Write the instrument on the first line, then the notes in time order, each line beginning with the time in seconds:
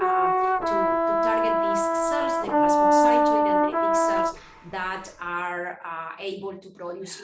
trombone
0.00 F#4
0.61 E4
2.50 D4
3.71 E4